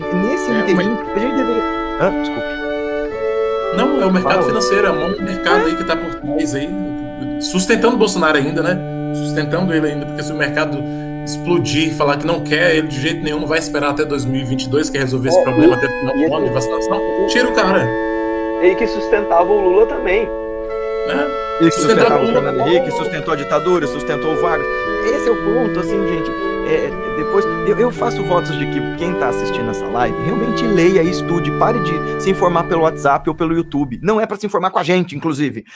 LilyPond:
<<
  \new Staff \with { instrumentName = "oboe" } { \time 4/4 \tempo 4 = 58 d''4 e''4 fis''4 e''4 | d''4 e''4 fis''2~ | fis''1~ | fis''2~ fis''8. gis''4 a''16~ |
a''1 | e''2 fis''8 e''8 d''4~ | d''4 cis''4 d''4 fis''4 | b'4 cis''4 d''2 | }
  \new Staff \with { instrumentName = "horn" } { \time 4/4 a'2~ a'8 d''8 cis''4 | b'4 a'2.~ | a'1~ | a'2~ a'8. b'4 cis''16~ |
cis''1~ | cis''2. b'4~ | b'4. a'4. g'8 fis'8 | g'2 fis'2 | }
  \new Staff \with { instrumentName = "viola" } { \time 4/4 fis'4 e'4 d'8 a'4 g'8 | fis'4 e'4 d'2~ | d'1~ | d'2.~ d'8. e'16~ |
e'1 | a'2 ais'4 fis'4 | e'2 a4 d'4~ | d'4 e'4 a2 | }
  \new Staff \with { instrumentName = "tuba" } { \time 4/4 d'4 cis'4 d'4 a4 | b4 cis'4 d'2 | d1~ | d8. d'4 c'4 b4 a16~ |
a1~ | a4. g8 fis4 b8 a8 | gis8 e8 a8 g8 fis8 e8 d4 | g8 fis8 e4 d2 | }
>>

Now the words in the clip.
Nesse é, interim, a gente deveria. Ah, desculpe. Não, é o mercado Fala. financeiro, é a mão do mercado é. aí que está por trás aí, sustentando o Bolsonaro ainda, né? Sustentando ele ainda, porque se o mercado explodir e falar que não quer ele de jeito nenhum, não vai esperar até 2022, quer resolver é, esse problema e, até o final do ano de vacinação, tira o cara. E que sustentava o Lula também. Né? E sustentava o Fernando Henrique, sustentou a ditadura, sustentou o Vargas. Esse é o ponto, assim, gente. É, é depois, eu, eu, faço votos de que quem está assistindo essa live realmente leia e estude. Pare de se informar pelo WhatsApp ou pelo YouTube. Não é para se informar com a gente, inclusive.